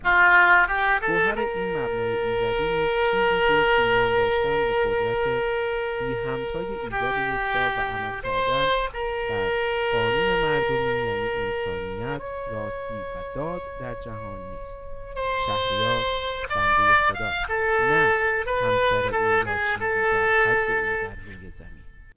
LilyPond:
\new Staff \with { instrumentName = "oboe" } { \time 4/4 \tempo 4 = 91 f'4 g'8 a'8 ais'2~ | ais'1~ | ais'2~ ais'8 g'4.~ | g'8 c''4 ais'2~ ais'8~ |
ais'2~ ais'8 cis''4.~ | cis''2. c''4~ | c''4 d''4 f''8 a'4. | b'4 a'8 gis'8 a'2 | }